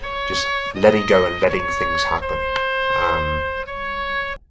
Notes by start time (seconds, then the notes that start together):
0.02 C#5
0.74 D#5
1.48 C#5
2.20 C5
3.66 C#5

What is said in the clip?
just letting go and letting things happen. Um,